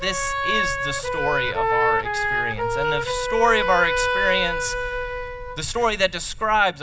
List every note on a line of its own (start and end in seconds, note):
0.00 1.02 C#5
1.03 1.54 B4
1.54 2.03 A4
2.03 2.54 G#4
2.57 3.05 A#4
3.05 5.59 B4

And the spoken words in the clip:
this is the story of our experience. And the story of our experience, the story that describes